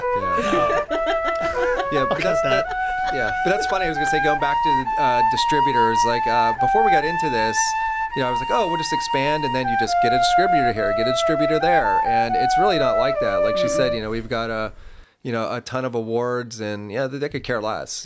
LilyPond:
\new Staff \with { instrumentName = "flute" } { \time 4/4 \tempo 4 = 137 b'8 cis''8 d''4 e''4. b'8 | cis''4 e''4 fis''2~ | fis''4 g''4 ais''4 a''4~ | a''16 ais''4.~ ais''16 a''4 g''4 |
a''2~ a''8 ais''4.~ | ais''2 g''8 f''4.~ | f''8 e''2 g''8 a''8 g''8 | fis''4 e''4 d''2 | }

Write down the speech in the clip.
Yeah. yeah, but that's that. that. Yeah, but that's funny. I was gonna say going back to the uh, distributors. Like uh, before we got into this, you know, I was like, oh, we'll just expand, and then you just get a distributor here, get a distributor there, and it's really not like that. Like she said, you know, we've got a, you know, a ton of awards, and yeah, they, they could care less.